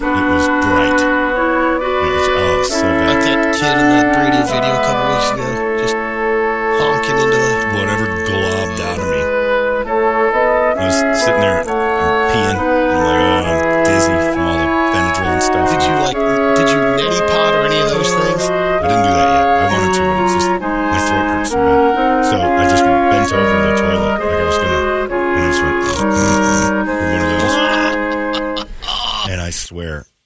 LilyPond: <<
  \new Staff \with { instrumentName = "flute" } { \time 4/4 \tempo 4 = 67 b'4. cis''8 d''4 e''4 | fis''4 e''8 d''8 cis''2~ | cis''2 b'4 cis''8 dis''8 | e''4 fis''2 e''4 |
gis''4 fis''4 e''4 dis''4 | cis''8 dis''8 f''4 ais''4 gis''4 | fis''4 f''4 dis''2 | cis''2 c''2 | }
  \new Staff \with { instrumentName = "oboe" } { \time 4/4 fis'2 b'4 a'4~ | a'4 b'4 a'2~ | a'2 b'4 a'4 | gis'4 cis''4 b'8 a'8 gis'4 |
cis''4. c''8 cis''4 c''4 | cis''8 c''8 cis''2 c''4 | ais'4 gis'8 cis''4~ cis''16 ais'16 c''4 | gis'4 ais'4 gis'2 | }
  \new Staff \with { instrumentName = "clarinet" } { \time 4/4 d'4. e'8 fis'4 e'4 | d'8 cis'8 b4 e'2~ | e'1~ | e'2 dis'4 e'4~ |
e'4 fis'4 gis'2~ | gis'8 fis'8 gis'4 fis'8 f'8 dis'4 | cis'8 dis'8 f'4 ais'4 gis'8 fis'8 | f'4 dis'2. | }
  \new Staff \with { instrumentName = "bassoon" } { \time 4/4 b2. cis'4 | d'4 gis4 a2~ | a2 gis4 a8 b8 | cis'8 b8 a4 b4 e4 |
e'4 dis'4 cis'4 gis4 | f4 cis4 fis4 gis4 | ais8 c'8 cis'4 g4 gis4 | cis4 g4 gis2 | }
>>